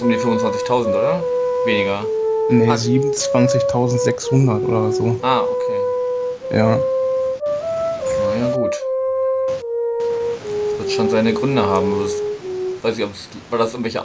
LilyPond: \new Staff \with { instrumentName = "horn" } { \time 4/4 \tempo 4 = 150 b'2 cis''4 b'4~ | b'4 a'2 gis'4 | cis''4. b'4 ais'8 fis'4~ | fis'4 b'2. |
c''2~ c''8 d''8 e''4 | c''4 d''4 c''2 | ais'2 gis'4 g'4 | gis'2. fis'4 | }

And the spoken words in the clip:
um die 25.000, oder? Weniger. Nee, ah. 27.600 oder so. Ah, okay. Ja. Naja, gut. Das wird schon seine Gründe haben. Das, weiß ich, war das irgendwelche